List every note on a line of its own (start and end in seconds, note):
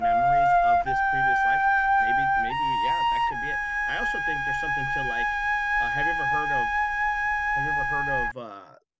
0.00 0.83 F5
0.84 2.49 G5
2.49 3.31 A#5
3.31 8.31 G#5